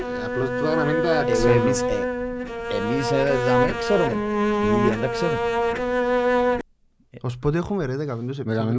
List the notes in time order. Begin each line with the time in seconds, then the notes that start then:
0.00 B3
2.46 A#3
3.27 B3
3.70 A#3
4.11 G#3
4.94 A#3
5.76 B3